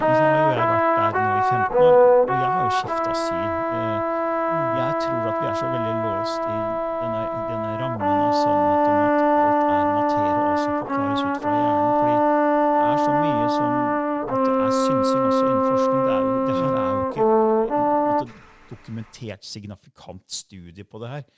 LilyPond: \new Staff \with { instrumentName = "trombone" } { \time 4/4 \tempo 4 = 105 dis'4 e'4 fis'4 b4 | fis'4 e'2.~ | e'1~ | e'2 d'2~ |
d'2. cis'4 | d'1~ | d'4 c'2.~ | c'2 a4 d'4 | }